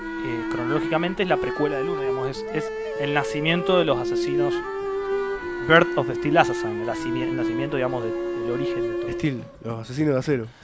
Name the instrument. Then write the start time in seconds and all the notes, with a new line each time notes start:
viola
0.00 E4
1.16 F#4
1.54 G4
2.33 A4
3.48 G4
3.88 F4
4.62 G4
5.40 F4
6.91 E4
7.70 F4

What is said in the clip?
eh, cronológicamente es la precuela del 1, digamos, es, es el nacimiento de los asesinos. Birth of the Steel Assassin, el, nacimi- el nacimiento, digamos, de- del origen de todo. Steel, los asesinos de acero.